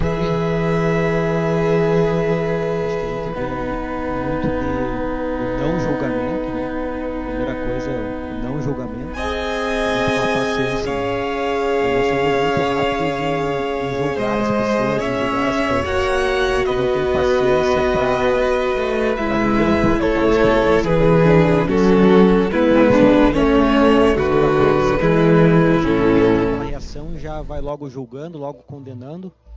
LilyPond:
<<
  \new Staff \with { instrumentName = "violin" } { \time 4/4 \tempo 4 = 72 e''1 | fis''1~ | fis''2. gis''4~ | gis''4 f''2.~ |
f''4 dis''4 e''4 fis''4 | dis''2. e''4 | cis''4 b'4 a'4 b'4 | cis''4 b'2 a'4 | }
  \new Staff \with { instrumentName = "violin" } { \time 4/4 b'1~ | b'1~ | b'2. dis''4~ | dis''4 cis''2.~ |
cis''4 c''4 cis''2 | b'1 | a'4 gis'4 fis'4 e'8 d'8 | cis'4 fis'4 e'2 | }
  \new Staff \with { instrumentName = "viola" } { \time 4/4 gis'1 | dis'1~ | dis'2. gis'4~ | gis'1~ |
gis'2. fis'4~ | fis'2. e'4~ | e'4. d'8 cis'4 b4 | a4. gis16 fis16 gis4 cis'4 | }
  \new Staff \with { instrumentName = "cello" } { \time 4/4 e1 | b1~ | b2. c'4~ | c'4 cis'2.~ |
cis'4 gis4 cis'4 ais4 | b2~ b8 a8 gis4 | a4 e4 fis4 gis4 | a4 d4 e4 a,4 | }
>>